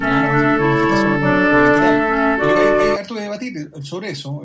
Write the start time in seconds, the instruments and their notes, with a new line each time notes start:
0.00 bassoon A3, clarinet C#4, oboe A4, flute E5
0.31 clarinet D4
0.58 clarinet E4, flute C#5
0.88 bassoon G3
1.20 bassoon F#3, clarinet D4, flute D5
1.50 bassoon D3
1.77 bassoon A3, flute E5
2.07 clarinet C#4
2.37 bassoon D3, clarinet F#4, flute D5